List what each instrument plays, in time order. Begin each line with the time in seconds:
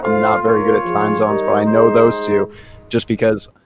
0.00 tuba A3, trombone F4, horn C5, trumpet F5
0.44 tuba A#3, horn A#4, trumpet C#5
0.83 tuba F3, horn G#4
1.25 tuba G3, trombone D#4, horn A#4
1.66 tuba G#3, horn G#4, trumpet C5